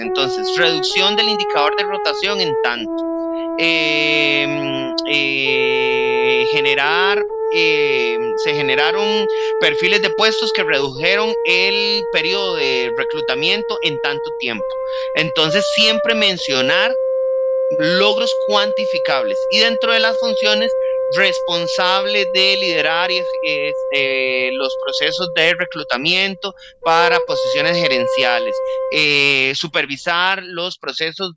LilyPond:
\new Staff \with { instrumentName = "horn" } { \time 4/4 \tempo 4 = 66 fis'4 gis'4. a'8 e'4~ | e'2 a'4. gis'8 | a'1 | ais'1 |
c''4 d''4 c''2~ | c''1~ | c''1~ | c''4. b'8 c''2 | }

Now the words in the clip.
Entonces, reducción del indicador de rotación en tanto. Eh, generar eh, se generaron perfiles de puestos que redujeron el periodo de reclutamiento en tanto tiempo. Entonces, siempre mencionar logros cuantificables y dentro de las funciones responsable de liderar eh, los procesos de reclutamiento para posiciones gerenciales, eh, supervisar los procesos